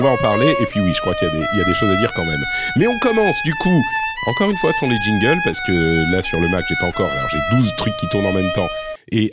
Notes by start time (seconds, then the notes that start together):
0.00 C#5
0.72 D#5
1.40 E5
2.09 F#5
2.79 G#5
3.50 A5
4.16 B5
4.52 A5
4.84 G#5
5.53 F#5
6.23 G#5
6.58 F#5
6.93 E5
7.63 D#5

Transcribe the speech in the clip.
va en parler. Et puis oui, je crois qu'il y a des choses à dire quand même. Mais on commence du coup. Encore une fois sans les jingles parce que là sur le Mac j'ai pas encore alors j'ai 12 trucs qui tournent en même temps et